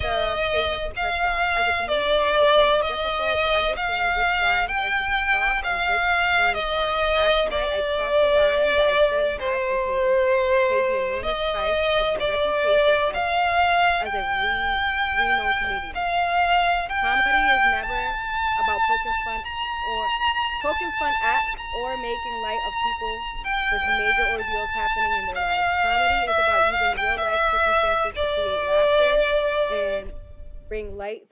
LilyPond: \new Staff \with { instrumentName = "violin" } { \time 4/4 \tempo 4 = 64 dis''4 f''4 d''4 dis''4 | f''4 g''4 f''4 dis''4 | d''2 c''2 | dis''4 d''4 f''4 g''4~ |
g''4 f''4 g''4 a''4~ | a''8. ais''4~ ais''16 a''4 ais''4~ | ais''4 g''4 a''4 f''4 | e''8 f''16 g''16 e''4 d''2 | }